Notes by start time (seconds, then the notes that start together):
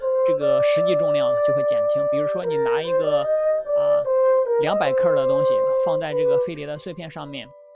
0.00 C5
0.40 D5
2.43 A#4
2.83 C5
3.03 D5
3.22 D#5
3.65 D5
4.05 C5
4.45 A#4
4.65 D#5
4.84 C5
6.10 B4